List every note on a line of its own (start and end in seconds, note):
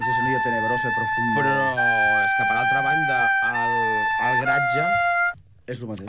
0.00 1.76 A5
1.76 3.53 G5
3.53 4.43 A5
4.45 5.34 F5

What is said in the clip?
Ese sonido tenebroso y profundo. Però és que, per altra banda, el, el gratge es lo mateix.